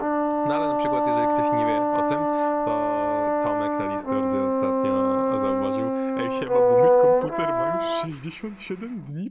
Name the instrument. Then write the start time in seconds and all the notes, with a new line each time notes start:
trombone
0.00 D4
4.03 C4
6.46 B3
7.28 E4